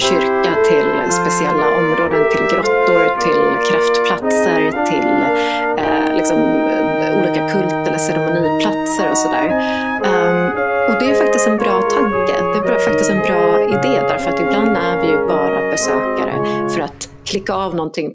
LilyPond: <<
  \new Staff \with { instrumentName = "trumpet" } { \time 4/4 \tempo 4 = 114 c''2. d''4 | e''4 f''4 d''2 | dis''4 f''2 g''4~ | g''1 |
ais''2 gis''4 fis''4 | f''4 dis''4 cis''2 | dis''2 f''2~ | f''4 dis''2 cis''4 | }
  \new Staff \with { instrumentName = "horn" } { \time 4/4 g'4 a'2 ais'4~ | ais'4 c''4 ais'2 | gis'4 f'4 ais'2~ | ais'1~ |
ais'4 dis''2 c''4 | cis''4 c''4 ais'4 cis''4~ | cis''4 c''4 cis''4 gis'4 | ais'2 gis'8 fis'8 f'4 | }
  \new Staff \with { instrumentName = "trombone" } { \time 4/4 e'2 f'2 | g'4 f'2. | dis'4 d'2 dis'4~ | dis'1~ |
dis'4 fis'4 dis'4 gis'4~ | gis'2 f'4 gis'4 | ais'4 gis'2 cis'4~ | cis'2 c'4 gis4 | }
  \new Staff \with { instrumentName = "tuba" } { \time 4/4 c'4 a4 f4 ais4 | a8 g8 a4 ais2 | c'4 d'4 ais4 dis'4~ | dis'4 dis2. |
dis'2 c'4 gis4 | cis'4 gis4 ais8 gis8 fis8 f8 | fis8 dis8 gis4 cis4 cis'8 c'8 | ais8 gis8 fis4 gis4 cis4 | }
>>